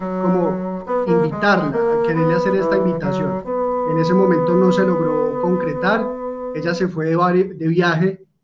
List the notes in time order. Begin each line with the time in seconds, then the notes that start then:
0.00 F#3
0.86 B3
1.06 A#3
1.31 G#3
1.72 A#3
2.13 B3
2.56 E3
3.02 F#3
3.44 B3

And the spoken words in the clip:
como invitarla, a quererle hacer esta invitación. En ese momento no se logró concretar, ella se fue de, de viaje